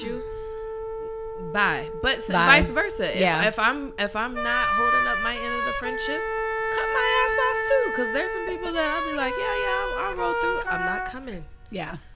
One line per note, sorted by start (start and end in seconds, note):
0.00 4.35 A4
4.35 5.31 D5
5.34 5.82 C#5
5.83 8.73 A4
8.74 9.19 C#5
9.19 10.15 B4
10.17 10.65 A#4
10.65 11.13 F#4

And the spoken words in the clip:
you, bye. But Bye. vice versa. Yeah. if I'm if I'm not holding up my end of the friendship, cut my ass off too. Because there's some people that i'd be like, yeah, yeah, I'll, I'll roll through. I'm not coming, yeah